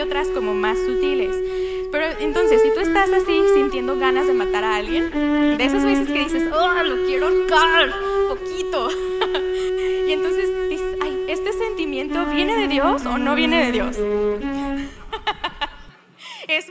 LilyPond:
\new Staff \with { instrumentName = "viola" } { \time 4/4 \tempo 4 = 129 fis'1~ | fis'8 gis'8 a'4 e'8 fis'8 g'4 | fis'2~ fis'8 e'8 d'4 | cis'4 d'8 e'8 fis'2~ |
fis'4 g'4 fis'2~ | fis'1~ | fis'2 d'4 cis'4 | b2 gis4 cis'4 | }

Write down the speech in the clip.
otras como más sutiles. Pero entonces, si tú estás así sintiendo ganas de matar a alguien, de esas veces que dices, oh, lo quiero ahorcar, poquito. y entonces dices, ay, ¿este sentimiento viene de Dios o no viene de Dios? es